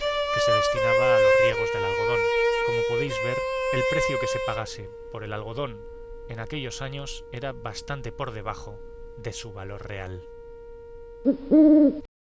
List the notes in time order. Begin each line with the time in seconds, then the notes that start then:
0.00 D5
0.75 C5
1.51 A#4
3.08 C5
4.64 A#4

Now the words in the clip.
que se destinaba a los riegos del algodón. Como podéis ver, el precio que se pagase por el algodón en aquellos años era bastante por debajo de su valor real.